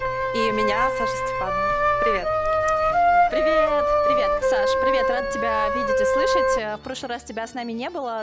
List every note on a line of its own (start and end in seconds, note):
0.00 1.45 C5
1.45 2.18 D5
2.22 2.92 D#5
2.92 3.29 F5
3.30 3.66 D#5
3.66 4.39 D5
4.41 5.14 C5
5.14 5.87 C#5
5.87 6.59 C5